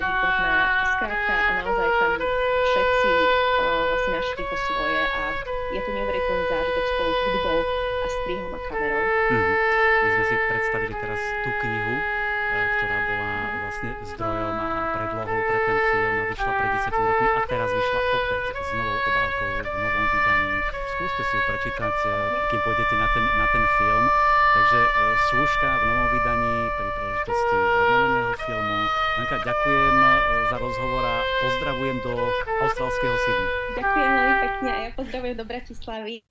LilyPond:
\new Staff \with { instrumentName = "oboe" } { \time 4/4 \tempo 4 = 55 fis'4 gis'8 ais'8 b'2 | cis''4 b'2. | a'2 gis'2~ | gis'4 e'4 a'4 g'8 a'8 |
b'4 cis''4 d''4 cis''4 | d''1~ | d''4 ais'4 dis''4 d''4 | c''4. b'16 a'16 b'4 g'4 | }